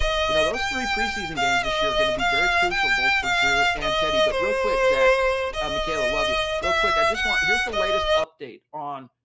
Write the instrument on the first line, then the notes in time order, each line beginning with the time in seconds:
violin
0.00 D#5
0.53 G5
1.36 F5
1.63 D#5
2.18 F5
2.70 G5
3.22 F5
3.81 D#5
4.31 C5
5.53 D#5
6.62 E5
7.14 F#5
7.72 D#5